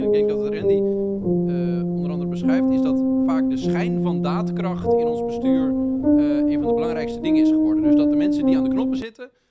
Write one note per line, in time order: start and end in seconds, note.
0.00 0.60 G#3
0.62 1.22 G3
1.24 2.42 F3
2.42 3.62 C4
3.62 4.82 F3
4.83 5.42 A#3
5.42 6.02 C4
6.02 6.62 D4
6.62 7.22 A#3
7.22 7.82 D#4
7.82 8.41 D4
8.41 9.01 C4